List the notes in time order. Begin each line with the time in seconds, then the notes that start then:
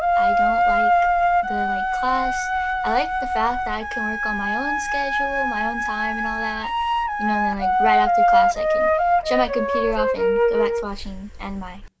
0.00 F5
1.42 F#5
3.79 G#5
6.61 A#5
7.07 G#5
7.58 F#5
8.06 F5
8.54 D#5
8.98 F5
9.22 D#5
9.47 C#5
9.96 C5
10.16 A#4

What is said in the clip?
I don't like the like class i like the fact that i can work on my own schedule my own time and all that you know then like right after class i can shut my computer off and go back to watching anime